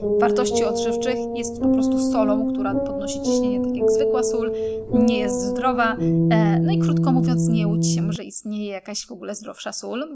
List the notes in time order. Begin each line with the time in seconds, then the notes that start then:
0.00 G#3
0.50 A#3
1.61 C4
2.72 C#4
3.25 B3
3.78 A3
4.91 B3
5.97 E3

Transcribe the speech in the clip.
wartości odżywczych, jest po prostu solą, która podnosi ciśnienie tak jak zwykła sól, nie jest zdrowa. E, no i krótko mówiąc, nie łudź się, że istnieje jakaś w ogóle zdrowsza sól,